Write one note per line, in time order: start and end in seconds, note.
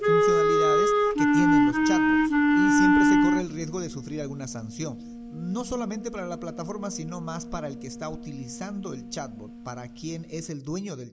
0.00 1.13 G#4
1.15 1.71 D4
1.71 2.27 D#4
2.28 3.41 D4
3.41 10.48 A#3